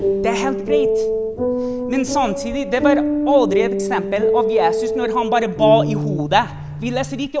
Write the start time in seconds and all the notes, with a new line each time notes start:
0.00 G3
0.66 A3
1.37 B3
2.08 C#4
2.79 D4
3.48 G3
4.17 A3
5.57 D3